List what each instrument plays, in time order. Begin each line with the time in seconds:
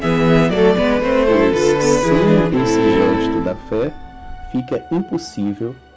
0.00 cello E3, viola B3, violin G#4 E5
0.50 cello F#3, viola A3, violin A4 D5
0.76 cello G#3, viola B3, violin B4
1.00 cello A3, viola C4, violin C5
1.26 viola E4, violin A4
1.52 cello D3, viola F4, violin B4
1.81 viola B3
2.02 cello E3, viola E4, violin G#4
2.26 viola D4
2.50 cello A2, viola C4, violin E4 A4